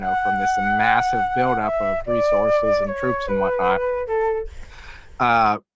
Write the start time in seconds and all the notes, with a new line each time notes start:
0.00 F#5
1.62 E5
2.06 D5
2.86 C#5
3.27 B4
4.06 A4